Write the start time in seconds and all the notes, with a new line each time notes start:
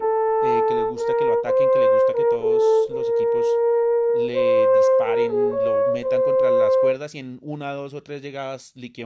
0.00 A4
0.96 A#4
1.46 C5
2.14 A#4
2.40 A4
2.90 A#4
4.33 C5
5.05 A#4
5.29 G#4
5.50 C#5
6.01 C5